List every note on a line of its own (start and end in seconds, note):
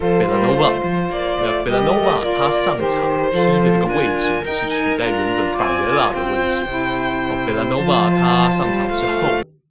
0.00 0.28 F3
0.00 1.66 F4
0.00 0.27 A4
0.00 1.11 C5
0.28 0.53 G3
0.28 0.55 A#4
0.53 0.81 A3
0.53 1.67 C5
0.83 1.09 F3
1.09 1.37 A#3
1.09 1.66 D5
1.39 1.66 A3
1.67 1.94 G3
1.67 2.20 G4
1.67 3.33 A#4
1.67 2.23 D#5
1.94 2.22 A3
2.20 2.79 A#3
2.20 2.76 F4
2.20 2.78 D5
2.77 3.32 D#3
2.77 3.31 G4
2.77 3.89 C5
3.31 3.86 F3
3.31 4.42 F4
3.31 3.87 A4
3.86 4.41 D4
3.86 5.52 A#4
3.86 4.44 G#5
4.43 4.99 D#4
4.43 4.70 G5
4.70 4.97 G#5
4.99 5.56 D4
4.99 6.66 F4
4.99 5.56 A#5
5.52 5.83 C4
5.52 6.08 D5
5.52 6.13 G#5
5.83 6.11 A#3
6.13 6.65 C4
6.13 9.43 C5
6.13 7.77 G5
6.65 7.77 C3
6.65 7.78 E4
7.77 8.62 F3
7.77 9.43 F4
7.77 8.88 A5
8.64 8.89 G3
8.88 9.43 A3
8.88 9.43 F5